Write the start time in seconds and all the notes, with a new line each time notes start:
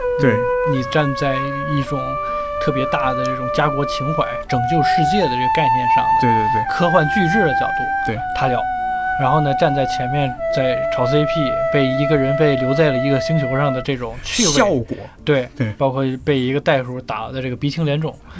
0.00 B4
0.73 C#5
1.85 D5
4.46 F#5
5.20 A5
6.64 G5
8.14 F#5
10.36 E5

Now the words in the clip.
对你站在一种特别大的这种家国情怀、拯救世界的这个概念上的对对对科幻巨制的角度，对他要。然后呢，站在前面在炒 CP，被一个人被留在了一个星球上的这种趣味，效果对对包括被一个袋鼠打的这个鼻青脸肿，